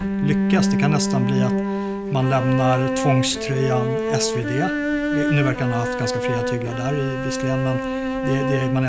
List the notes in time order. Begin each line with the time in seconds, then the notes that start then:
0.00 G3
2.21 C4
3.34 A3
4.42 D4
5.54 B3
6.70 C4